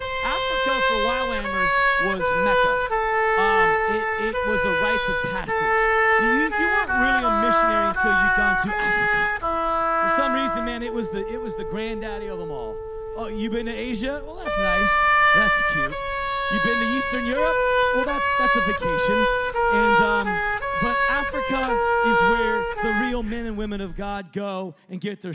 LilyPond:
\new Staff \with { instrumentName = "oboe" } { \time 4/4 \tempo 4 = 83 c''2 cis''4 b'4 | a'2 b'4. a'8~ | a'4 gis'8 fis'8 e'4 fis'4 | gis'4 e'2 a'4~ |
a'1 | d''2 cis''2 | b'4 cis''4 b'4 ais'4 | gis'8 cis''4 c''8 ais'4. gis'8 | }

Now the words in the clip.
Africa for YWAMers was Mecca. Um, it, it was a rites of passage. You, you weren't really a missionary until you'd gone to Africa. For some reason, man, it was the, it was the granddaddy of them all. Oh, you been to Asia? Well, that's nice. That's cute. You've been to Eastern Europe? Well, that's, that's a vacation. And, um, but Africa is where the real men and women of God go and get their